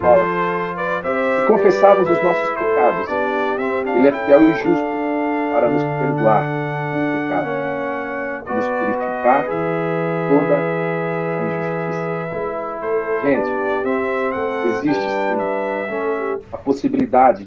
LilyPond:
<<
  \new Staff \with { instrumentName = "trumpet" } { \time 4/4 \tempo 4 = 117 c''4. d''8 e''4 d''4 | e''4 c''4 d''4 e''8 f''8 | g''4 f''2. | fis''1~ |
fis''8 d''4 dis''4 e''4.~ | e''1~ | e''4 c''4 d''4 e''4 | fis''4 g''4 e''2 | }
  \new Staff \with { instrumentName = "horn" } { \time 4/4 a'4. b'8 c''4 b'4~ | b'4 a'4 g'2 | a'1~ | a'2~ a'8 cis''4.~ |
cis''8 b'2.~ b'8~ | b'1~ | b'4 a'4 g'2 | a'4 b'2 a'8 g'8 | }
  \new Staff \with { instrumentName = "trombone" } { \time 4/4 f'2 g'2 | e'2 d'4 c'8 d'8 | e'4 d'2.~ | d'2~ d'8 cis'4.~ |
cis'8 fis'2 gis'4.~ | gis'1 | e'2 d'4 c'4~ | c'4 d'2 cis'4 | }
  \new Staff \with { instrumentName = "tuba" } { \time 4/4 f2 c'4 g4 | gis4 a4 b4 c'4 | cis'4 d'2 d4~ | d4. d'4 ais4.~ |
ais8 b2 e4.~ | e1 | gis4 a4 b4 c'4 | a4 g2 a4 | }
>>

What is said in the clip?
9. Se confessarmos os nossos pecados, ele é fiel e justo para nos perdoar os pecados e nos purificar de toda a injustiça. Gente, existe sim a possibilidade